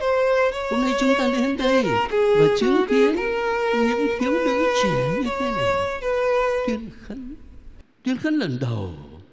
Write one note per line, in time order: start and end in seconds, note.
0.00 0.52 C5
0.52 1.56 C#5
1.58 1.83 C5
1.83 2.09 A#4
2.11 2.61 G#4
2.61 2.87 F#4
2.87 3.14 G#4
3.16 4.19 A#4
4.19 5.23 B4
5.24 6.01 C#5
6.01 6.79 B4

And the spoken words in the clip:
Hôm nay chúng ta đến đây và chứng kiến những thiếu nữ trẻ như thế này. Tuyên khấn. Tuyên khấn lần đầu.